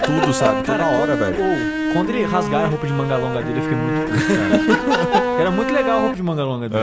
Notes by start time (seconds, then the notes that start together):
0.00 C4
0.65 D4
1.39 D#4
2.05 G#3
2.71 A#3
3.42 D#3
4.08 D#4
4.78 B3
5.47 C4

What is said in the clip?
tudo, sabe? Toda hora, quando- velho. Ou, quando ele rasgar a roupa de manga longa dele, eu fiquei muito puto, cara. que era muito legal a roupa de manga longa dele.